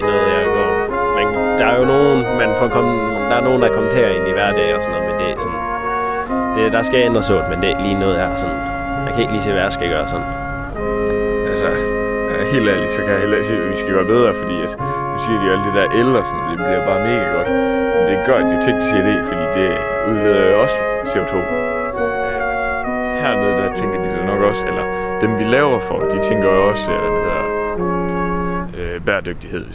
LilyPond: <<
  \new Staff \with { instrumentName = "trumpet" } { \time 4/4 \tempo 4 = 67 dis''4 f''4 fis''4 f''4 | dis''2 cis''4 dis''4 | f''1 | dis''1~ |
dis''8 cis''2 f''4 g''8~ | g''8 gis''4 e''4 dis''4 e''8~ | e''8 fis''8 f''8 dis''4 cis''4.~ | cis''4 dis''4 c''4 cis''4 | }
  \new Staff \with { instrumentName = "horn" } { \time 4/4 b'8 ais'8 gis'4 ais'8 c''8 cis''4~ | cis''4 c''4 ais'4 gis'4~ | gis'1~ | gis'1~ |
gis'2~ gis'8 cis''4.~ | cis''8 dis''4 cis''4 c''4 cis''8~ | cis''4. b'4 ais'4.~ | ais'2 gis'2 | }
  \new Staff \with { instrumentName = "trombone" } { \time 4/4 gis'8 fis'8 f'8 dis'8 cis'8 dis'8 f'8 cis'8 | ais'4 gis'4 f'8 fis'8 f'8 dis'8 | cis'1 | c'1~ |
c'8 f'2 gis'4 ais'8~ | ais'8 gis'2.~ gis'8~ | gis'8 fis'2.~ fis'8~ | fis'4 dis'2 cis'4 | }
  \new Staff \with { instrumentName = "tuba" } { \time 4/4 gis4 cis'8 c'8 ais4 gis4 | g4 gis4 ais4 c'4 | cis'2 cis2 | gis1~ |
gis8 cis2 cis'4 c'8 | ais8 c'4 cis'4 gis4 cis'8 | b8 ais4 b4 fis4.~ | fis4 g4 gis4 f4 | }
>>